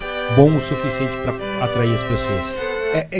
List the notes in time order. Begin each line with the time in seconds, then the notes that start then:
0.00 B3 G4 D5 G5
0.45 C4 C5 E5
1.38 G3 B4 D5
1.64 B3 D5
1.82 C4 E5
2.09 C5
2.56 B3 A4 F#5
2.78 A3